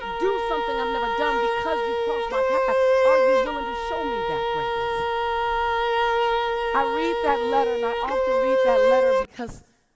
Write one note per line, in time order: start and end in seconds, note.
0.00 2.31 A#4
2.31 3.46 C5
3.46 8.07 A#4
8.09 9.25 C5